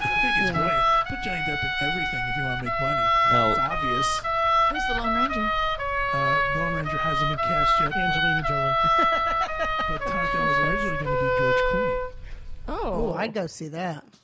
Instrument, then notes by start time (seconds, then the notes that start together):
oboe
0.00 G#5
0.53 E5
1.05 F#5
2.65 E5
3.69 D#5
4.23 E5
4.73 F#5
5.03 E5
5.29 D#5
5.78 C#5
6.84 D#5
7.36 E5
7.90 F#5
8.42 E5
9.47 D#5
10.00 C#5
11.05 B4